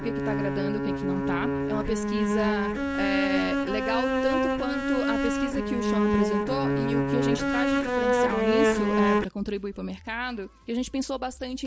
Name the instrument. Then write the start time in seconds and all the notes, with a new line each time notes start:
cello
0.00 C#3
1.86 G#3
2.75 C#4
3.67 C4
4.59 C#4
5.55 G#3
6.46 C#3
7.39 C#4
7.84 B3
8.30 A3
8.76 G#3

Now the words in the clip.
que está agradando, o que, que não está. É uma pesquisa é, legal tanto quanto a pesquisa que o Sean apresentou e o que a gente traz de diferencial nisso é, para contribuir para o mercado, que a gente pensou bastante